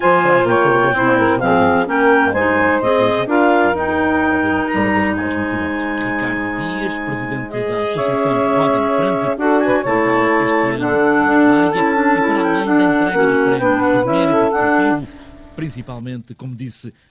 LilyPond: <<
  \new Staff \with { instrumentName = "clarinet" } { \time 4/4 \tempo 4 = 128 gis''4 g''2 f''4 | g''4 gis''4 dis''4 f''4 | g''2 ais''4 gis''4~ | gis''1 |
dis''4 e''2. | fis''8 gis''8 a''2 fis''4~ | fis''4 a''4. g''8 fis''4~ | fis''4 g''8 fis''8 e''4 fis''4 | }
  \new Staff \with { instrumentName = "saxophone" } { \time 4/4 c''4 cis''4 c''8 ais'8 gis'4 | ais'4 c''2 ais'4~ | ais'2. c''4~ | c''1~ |
c''4 cis''2. | a'8 b'8 cis''2 a'4~ | a'1 | fis'4 b'4. a'4. | }
  \new Staff \with { instrumentName = "clarinet" } { \time 4/4 f'2 e'4 c'4 | cis'4 dis'4 gis'4 f'4 | dis'1~ | dis'1 |
gis'1 | fis'4 e'2 d'4~ | d'4 e'8 d'8 e'4 d'4 | cis'4 d'4 e'4 d'4 | }
  \new Staff \with { instrumentName = "bassoon" } { \time 4/4 f4 ais4 c'4 f4 | ais4 gis4 c'4 d'4 | dis'2 g4 gis4~ | gis1~ |
gis4 cis'2. | d'4 a2 d4 | d'4 cis'2 d'4 | ais4 b4 cis'4 d'4 | }
>>